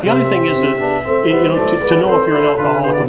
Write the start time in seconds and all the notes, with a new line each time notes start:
0.00 C3 C4 G4
0.06 E5
0.55 C4
0.79 B3 D4
1.03 A3 C4 C5
1.30 G3 B3
1.54 F#3 A3 D5
1.78 G#3 B3 B4
2.04 A3 C4 C5
2.30 E4 A4
2.57 D3 F4 B4
2.82 B3 G#4 C5
2.93 F#4 D5